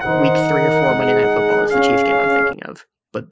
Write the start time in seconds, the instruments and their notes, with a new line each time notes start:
0.00 tuba D#3, trombone D#4, horn C5, trumpet F#5
0.46 horn A#4
0.88 tuba G#3, horn G#4
1.70 trombone C#4, tuba C#4, trumpet F5